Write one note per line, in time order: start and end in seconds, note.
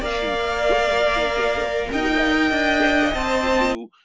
0.00 1.89 A#3
0.00 3.14 A#4
0.00 1.88 D5
0.00 1.91 F5
1.91 2.51 D#4
1.91 3.75 D#5
1.91 3.13 G5
2.51 3.13 D4
3.13 3.75 C4
3.13 3.75 C5
3.13 3.75 A5